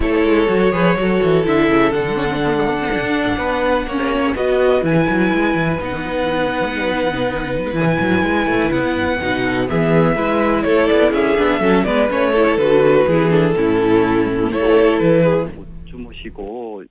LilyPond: <<
  \new Staff \with { instrumentName = "violin" } { \time 4/4 \tempo 4 = 124 cis''2. e''4 | fis''1~ | fis''4 dis''4 gis''2 | fis''1 |
gis''2 fis''2 | e''2 cis''8 d''8 e''4~ | e''8 d''8 cis''4 b'4. a'8~ | a'2 cis''4 b'4 | }
  \new Staff \with { instrumentName = "violin" } { \time 4/4 a'4. b'8 a'2~ | a'2. b'4 | cis''4 b'2.~ | b'1~ |
b'2.~ b'8 a'8 | gis'4 b'4 a'4 gis'4 | a'8 b'4 a'4. gis'4 | e'2 a'4. gis'8 | }
  \new Staff \with { instrumentName = "viola" } { \time 4/4 e'4 fis'8 gis'8 fis'4 e'4 | d'1 | cis'4 fis'4 e'2 | dis'1 |
e'2. dis'4 | b4 e'2~ e'8 d'8 | cis'8 b8 cis'8 e'8 fis'4 e'8 d'8 | cis'2 e'2 | }
  \new Staff \with { instrumentName = "cello" } { \time 4/4 a8 gis8 fis8 f8 fis8 e8 d8 cis8 | d2 d'4 b4 | ais4 b4 e8 fis8 gis8 e8 | b1 |
e8 fis8 gis8 a8 b4 b,4 | e4 gis4 a8 b8 cis'8 b8 | fis8 gis8 a4 d4 e4 | a,2 a4 e4 | }
>>